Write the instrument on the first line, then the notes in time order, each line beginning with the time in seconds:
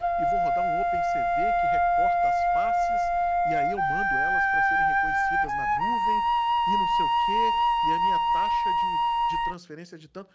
flute
0.00 F5
3.75 G5
5.46 G#5
5.78 A#5